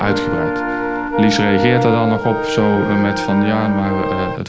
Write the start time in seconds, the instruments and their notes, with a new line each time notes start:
0.00 bassoon A#2, clarinet D4, oboe F4, flute A#4
1.10 bassoon A#3, oboe A#4, flute F5
2.19 bassoon D#3, clarinet D#4, flute G5
2.72 bassoon F3
3.27 bassoon G3
3.82 bassoon D#3, oboe C5